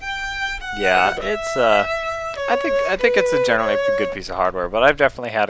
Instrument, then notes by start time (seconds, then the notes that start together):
violin
0.00 G5
0.60 F#5
1.21 E5
2.36 C#5
2.99 B4
3.58 C#5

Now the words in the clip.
yeah, it's uh I think I think it's a generally good piece of hardware, but I've definitely had